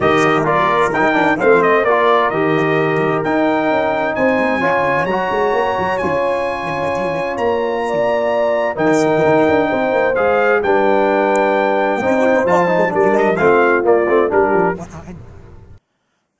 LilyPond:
<<
  \new Staff \with { instrumentName = "trumpet" } { \time 4/4 \tempo 4 = 130 dis''4 d''4 g''4 f''8 dis''8 | d''4 dis''2 g''4~ | g''4 gis''2 ais''4~ | ais''4 gis''2. |
ais''2. g''4~ | g''2 f''4 g''4~ | g''2. a''4 | d''8 dis''8 f''4 d''4 ais'4 | }
  \new Staff \with { instrumentName = "horn" } { \time 4/4 ais'2. c''4 | ais'1~ | ais'4 c''4 cis''2~ | cis''1~ |
cis''4 d''2 ais'4~ | ais'4 c''2 b'4~ | b'2 c''2 | ais'4 f'2 g'4 | }
  \new Staff \with { instrumentName = "trombone" } { \time 4/4 g'4 f'4 dis'8 d'8 c'4 | f'4 g'2 dis'4~ | dis'2 f'4 fis'4~ | fis'4 f'2.~ |
f'2. dis'4~ | dis'2 gis'4 d'4~ | d'2 dis'4 f'8 dis'8 | d'4 c'4 ais8 c'8 d'4 | }
  \new Staff \with { instrumentName = "tuba" } { \time 4/4 dis4 ais4 dis'4 a4 | ais4 dis2 dis'4 | cis'4 c'4 cis'4 fis8 gis8 | ais8 fis8 cis'2. |
ais2. dis4 | dis'8 d'8 c'8 ais8 gis4 g4~ | g2 c'4 f4 | g4 a4 ais8 a8 g8 f8 | }
>>